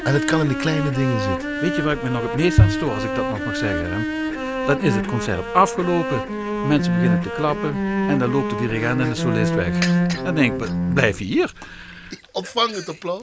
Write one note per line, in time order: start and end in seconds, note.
0.00 0.47 D#4
0.47 0.93 C#4
0.93 1.40 C4
1.40 1.89 D4
1.92 2.38 A#3
2.38 2.87 D#4
2.87 3.35 C4
3.38 3.85 D4
3.85 4.33 D#4
4.34 4.80 C4
4.80 5.04 G3
5.05 5.29 G#3
5.29 5.77 A#3
5.82 6.27 C4
6.27 6.76 G#3
6.77 7.23 F3
7.23 7.47 A#3
7.51 7.72 G#3
7.72 8.20 G3
8.20 8.69 G#3
8.71 9.16 D#3
9.16 9.65 E3
9.65 10.13 F3
10.13 10.62 C3
10.63 11.11 F2